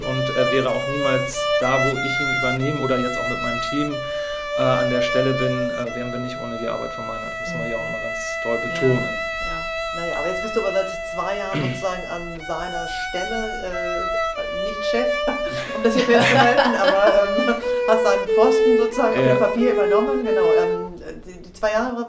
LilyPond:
\new Staff \with { instrumentName = "violin" } { \time 4/4 \tempo 4 = 92 d''4 cis''4 d''8 e''8 f''4 | e''2 d''2~ | d''4 e''2.~ | e''1~ |
e''2. fis''4~ | fis''4 e''4 d''2 | cis''2 d''4 b'4 | a'4 b'4 gis'4 a'4 | }